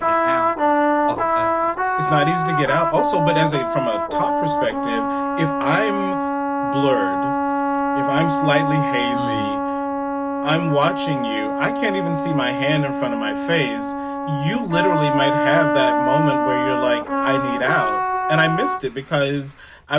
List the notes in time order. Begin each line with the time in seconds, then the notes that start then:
0.01 E4
0.57 D4
1.18 E4
1.77 F#4
2.66 E4
2.94 D4
3.51 E4
4.10 D4
4.71 C#4
14.70 D4
17.06 C#4
17.65 F#4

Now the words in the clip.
get out of. Uh, it's not easy to get out also but as a from a top perspective if i'm blurred if i'm slightly hazy i'm watching you i can't even see my hand in front of my face you literally might have that moment where you're like i need out and i missed it because i